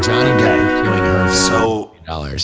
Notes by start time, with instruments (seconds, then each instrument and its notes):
0.00 bassoon B2, cello D#4, trumpet F#4 B4
0.84 bassoon F#3, cello C#4, trumpet A#4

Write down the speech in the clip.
Johnny Okay. Depp is suing her for So- dollars.